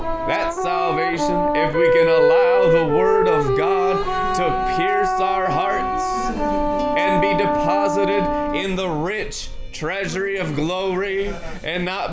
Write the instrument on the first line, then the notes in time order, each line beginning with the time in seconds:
trombone
0.00 E4
0.56 F#4
1.16 D4
1.73 B4
2.88 A4
3.45 G4
4.04 F#4
6.36 D4